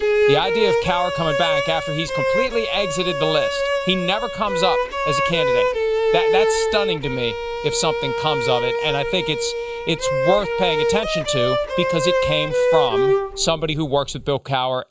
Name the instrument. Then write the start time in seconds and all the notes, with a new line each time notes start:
violin
0.00 G#4
0.43 A#4
0.84 C#5
2.08 C5
2.50 C#5
4.47 B4
4.91 C#5
5.31 B4
5.73 A4
7.01 A#4
9.98 C5
10.43 A#4
11.02 D#5
11.25 D5
11.68 C5
12.49 B4
12.90 G4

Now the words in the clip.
The idea of Cowher coming back after he's completely exited the list, he never comes up as a candidate. That that's stunning to me if something comes of it, and I think it's it's worth paying attention to because it came from somebody who works with Bill Cowher